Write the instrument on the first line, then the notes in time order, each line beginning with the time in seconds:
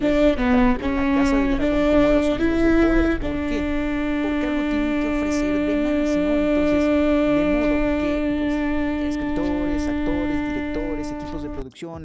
viola
0.00 D4
0.37 B3
0.81 C#4
1.60 D4
2.39 E4
3.22 D4